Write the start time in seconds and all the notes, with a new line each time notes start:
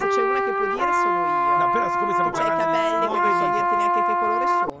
0.00 G4
0.79 F4
2.33 E4
3.12 F4